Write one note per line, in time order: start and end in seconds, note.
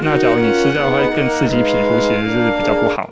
0.00 0.40 D#4
0.00 0.37 F#4
0.00 0.75 A#4
0.00 1.50 F#5
0.37 0.75 C#4
0.37 0.74 F4
0.75 1.12 B3
0.75 2.25 D#4
0.75 1.12 G#4
1.12 1.49 A#3
1.12 1.48 A#4
1.48 2.25 G#3
1.48 2.22 B4
1.48 2.96 F5
2.25 2.96 A#3
2.25 2.96 D4
2.25 2.60 A#4
2.60 2.96 G#4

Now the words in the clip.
那假如你吃这样会更刺激皮肤，其实是比较不好。